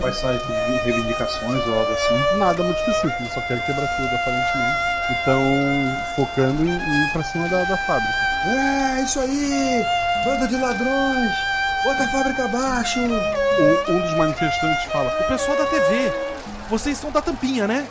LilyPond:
\new Staff \with { instrumentName = "violin" } { \time 4/4 \tempo 4 = 117 dis''2. d''4~ | d''4 dis''4 f''2~ | f''1~ | f''4 g''16 gis''8. g''2~ |
g''2~ g''8 f''4.~ | f''8 g''2.~ g''8~ | g''4 f''8 dis''8 cis''4 dis''4 | f''4 dis''4 cis''2 | }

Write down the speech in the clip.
Quais são as reivindicações ou algo assim? Nada muito específico, eles só querem quebrar tudo, aparentemente. Então, focando em, em ir pra cima da, da fábrica. É, isso aí! Banda de ladrões! Bota a fábrica abaixo! O, um dos manifestantes fala: O pessoal da TV, vocês são da tampinha, né?